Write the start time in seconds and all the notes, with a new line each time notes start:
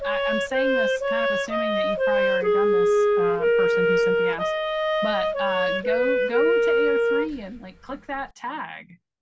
0.00 C#5
0.50 C5
1.00 C#5
1.48 D#5
1.97 C5
2.42 G#4
3.38 A#4
4.37 D#5
5.34 C#5
5.83 B4
6.31 A#4